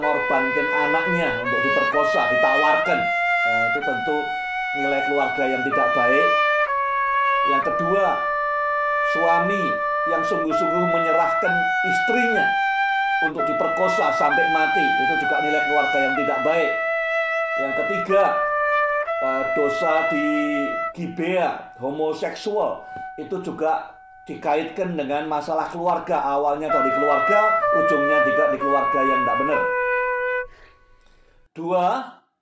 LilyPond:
\new Staff \with { instrumentName = "trumpet" } { \time 4/4 \tempo 4 = 63 b'4. cis''8 dis''4 f''4 | fis''2 d''4 cis''4 | d''2. e''4 | fis''4 g''4 e''4 g''4 |
fis''4 e''2 d''4 | e''2 fis''2~ | fis''1 | e''4 d''4 cis''4 b'4 | }